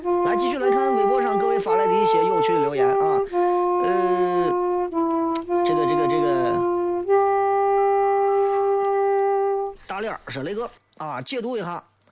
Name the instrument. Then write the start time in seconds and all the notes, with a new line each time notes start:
saxophone
0.00 F4
0.59 G4
1.63 A4
2.71 G4
3.27 F4
4.89 E4
5.43 F4
7.04 G4